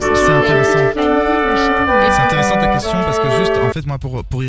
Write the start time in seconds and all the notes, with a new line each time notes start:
0.00 D3 F#4 A4 D5
0.47 G4 E5
0.93 D4 A4 D5 F#5
1.41 C#4
1.86 B3 B4 G5
2.34 G3 F#5
2.81 A3 A4 C#5 E5
3.28 G4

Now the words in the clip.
sachant C'est qu'il a une petite famille, machin. euh. Et C'est pour- intéressant ta question parce que juste en fait moi pour pour y